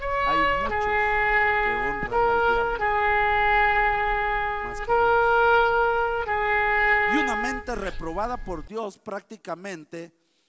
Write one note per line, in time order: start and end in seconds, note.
0.00 0.69 C#5
0.69 2.09 G#4
2.11 2.79 A#4
2.79 4.87 G#4
4.87 6.26 A#4
6.26 7.66 G#4